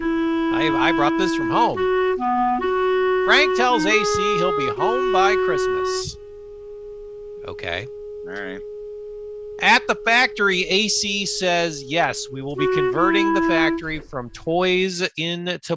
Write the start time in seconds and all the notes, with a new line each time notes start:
0.00 E4
1.74 F#4
2.17 B3
2.59 F#4
3.69 D#4
3.89 G#4
4.76 F#4
6.03 G#4
12.55 F#4
12.94 E4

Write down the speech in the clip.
I. I brought this from home. Frank tells AC he'll be home by Christmas. Okay. All right. At the factory, AC says, Yes, we will be converting the factory from toys into